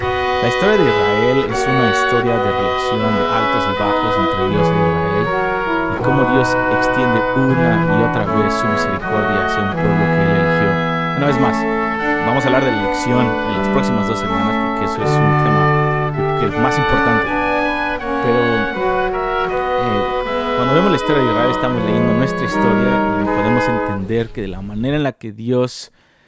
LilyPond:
<<
  \new Staff \with { instrumentName = "oboe" } { \time 4/4 \tempo 4 = 80 dis''4 e''4 fis''4 dis''4 | e''4 dis''4 cis''2 | b'2. cis''4 | dis''4 e''2. |
fis''2 e''2 | d''4. e''8 fis''4 gis''4 | fis''4. e''8 dis''4 e''4 | dis''4 cis''2 b'4 | }
  \new Staff \with { instrumentName = "oboe" } { \time 4/4 b'2 cis''4 b'4~ | b'2. ais'4 | fis'2 gis'8 fis'8 e'4 | fis'4 gis'2 a'4~ |
a'4 b'2 a'4~ | a'2 d''4. b'8 | cis''4 b'8 ais'8 b'2~ | b'2 ais'4 gis'4 | }
  \new Staff \with { instrumentName = "saxophone" } { \time 4/4 fis'4 gis'4 fis'2 | b8 cis'8 dis'8 e'16 fis'16 gis'4 fis'8 e'8 | dis'2 e'8 d'8 cis'8 b8 | a4 b2 cis'4 |
d'2. cis'4 | fis'4. g'8 a'4 d'4 | cis'4 fis'2 b8 cis'8 | dis'4 gis4 dis'2 | }
  \new Staff \with { instrumentName = "double bass" } { \time 4/4 b4 gis4 ais4 b4 | gis4 b4 e4 fis4 | b,2 e4 a8 gis8 | fis4 e2 a4 |
d'8 cis'8 b8 a8 g4 a4 | d2 d'8 cis'8 b4 | ais4 fis4 b4 gis4~ | gis8 fis8 f4 g4 gis4 | }
>>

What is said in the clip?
La historia de Israel es una historia de relación de altos y bajos entre Dios e Israel y cómo Dios extiende una y otra vez su misericordia hacia un pueblo que Él eligió. Una vez más, vamos a hablar de la elección en las próximas dos semanas porque eso es un tema, yo creo que el más importante. Pero eh, cuando vemos la historia de Israel estamos leyendo nuestra historia y podemos entender que de la manera en la que Dios